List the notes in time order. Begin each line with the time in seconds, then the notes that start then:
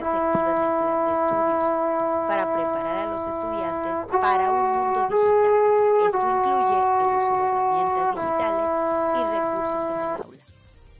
0.00 E4
4.11 F#4
5.10 G#4
6.12 F#4
8.15 E4